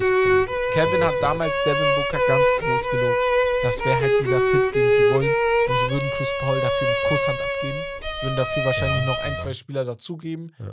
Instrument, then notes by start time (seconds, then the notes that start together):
violin
0.00 F#4
0.46 B4
1.42 C#5
2.12 B4
2.60 A#4
2.82 B4
3.79 A#4
4.00 G#4
4.25 F#4
4.72 G#4
5.20 A#4
5.67 B4
5.88 C#5
8.01 D#5